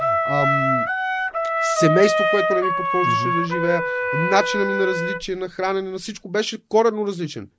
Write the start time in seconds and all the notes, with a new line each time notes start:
0.00 E5
0.86 F#5
1.33 E5
1.75 D#5
2.62 C#5
3.49 B4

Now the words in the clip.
ам, семейство, което не ми подхождаше mm-hmm. да живея, начина ми на различие, на хранене, на всичко беше коренно различен.